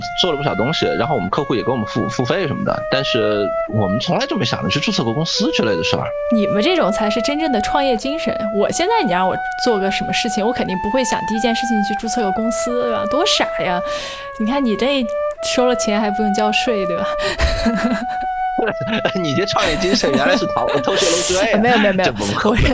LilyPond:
\new Staff \with { instrumentName = "flute" } { \time 4/4 \tempo 4 = 90 f''2 cis''2 | dis''4 e''8 dis''8 cis''2 | b'4 d''4 e''4 fis''4 | e''4 fis''2. |
a''4 g''4 fis''8 e''8 d''4 | e''8 d''8 cis''4. d''8 e''4 | fis''4 d''4 e''4 fis''4 | e''2 d''2 | }